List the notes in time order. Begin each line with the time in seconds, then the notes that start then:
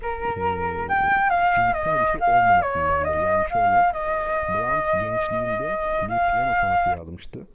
0.02 A#4
0.88 G5
1.29 F5
1.73 D#5
2.20 F5
2.61 C#5
3.03 D#5
3.50 F5
3.92 D#5
6.08 F5